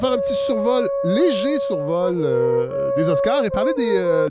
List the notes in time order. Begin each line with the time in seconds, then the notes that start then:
0.00 C#5
1.99 B4
2.15 A#4
2.67 C#5
3.49 C5
3.75 A#4
4.02 C5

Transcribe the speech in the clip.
faire un petit survol, léger survol euh, des Oscars et parler des, euh,